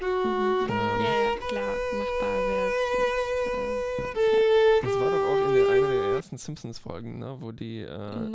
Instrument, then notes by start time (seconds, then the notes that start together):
violin
0.00 F#4
0.68 A#4
1.40 B4
4.14 A4
4.84 G4